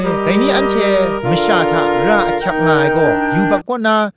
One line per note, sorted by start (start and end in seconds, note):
0.00 1.22 G3
0.00 1.22 G4
0.00 3.62 A#4
0.00 1.20 D#5
1.22 2.41 D3
1.22 2.42 F4
1.22 2.40 F5
2.40 3.61 D#3
2.40 3.00 D#4
2.40 3.60 G5
3.00 3.60 D4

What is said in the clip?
แต่นี้อันเทมชาทาราอักง่ายก็อยู่บักวนา